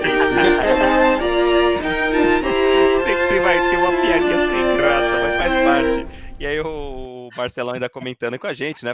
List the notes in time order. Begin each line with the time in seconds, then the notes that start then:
0.00 D#4 G4 A#4 G5
0.30 D4 F4
0.61 C4 D#4 C5 A5
1.19 A#3 F4 D5 A#5
1.79 D#4 A#4 G5
2.12 F4 A5
2.42 E4 G4 C5 A#5
2.97 F4 A5
3.05 F4
3.90 E4
4.20 D4 D5
4.52 C4
4.79 A#3 G5
5.41 C4 E4 C5
5.75 A#4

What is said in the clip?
Aí, Sempre vai ter uma piadinha sem graça, mas faz parte. E aí o Marcelão ainda comentando com a gente, né?